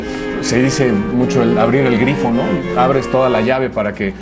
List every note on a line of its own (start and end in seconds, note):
0.00 0.28 C3
0.00 0.58 C4
0.00 1.17 D#4
0.00 0.58 G#4
0.31 0.59 D3
0.58 1.14 D#3
0.58 1.16 A#3
0.58 1.19 G4
1.14 1.72 F3
1.14 1.74 G#3
1.14 1.46 C#4
1.20 1.75 G#4
1.47 1.74 C4
1.74 2.33 G3
1.74 2.32 A#3
1.74 2.06 D#4
1.74 2.31 A#4
2.06 2.35 C#4
2.31 2.62 A3
2.31 2.64 C4
2.31 3.21 F4
2.31 2.60 C5
2.62 2.92 F3
2.62 2.90 A3
2.62 2.76 C#5
2.76 2.90 C5
2.90 3.19 A#3
2.90 3.48 A#3
2.90 3.48 C#5
3.19 3.48 F#4
3.19 3.48 A#4